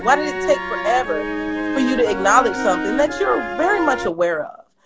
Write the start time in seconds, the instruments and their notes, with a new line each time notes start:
0.00 tuba F#3, cello F#4, oboe C#5, clarinet A#5
0.52 cello F4
1.03 tuba G#3, cello D#4, clarinet G#5
1.55 oboe C5
2.04 tuba A#3, cello C#4, oboe A#4, clarinet F#5
2.53 tuba C4, cello D#4
3.05 tuba C#4, cello F4, oboe G#4, clarinet F5
3.57 oboe A#4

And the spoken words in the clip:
Why did it take forever for you to acknowledge something that you're very much aware of?